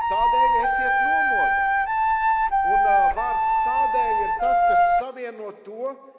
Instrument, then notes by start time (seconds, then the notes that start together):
flute
0.00 A#5
0.62 G5
1.86 A5
2.50 G5
3.15 A5
4.38 F5